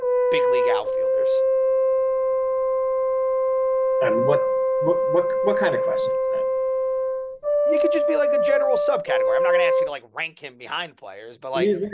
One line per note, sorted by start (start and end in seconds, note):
0.00 0.82 B4
0.83 7.41 C5
7.42 9.06 D5
9.06 9.89 C5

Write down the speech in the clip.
big league outfielders? And what what what what kind of question is that? You could just be like a general subcategory. I'm not going to ask you to like rank him behind players, but like,